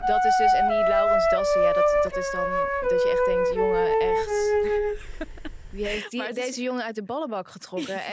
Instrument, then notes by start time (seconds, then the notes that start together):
flute
0.00 F#5
0.69 E5
1.37 D5
2.11 C#5
2.82 B4
3.54 A4
4.26 G#4